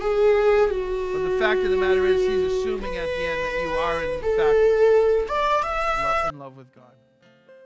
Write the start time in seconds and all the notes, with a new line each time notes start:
0.00 G#4
0.69 F#4
2.81 B4
4.22 A4
5.27 D5
5.63 E5